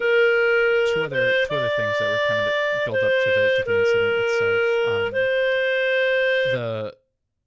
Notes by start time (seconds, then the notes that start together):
0.00 A#4
1.10 C5
1.48 D5
2.91 C5
3.65 A#4
5.12 C5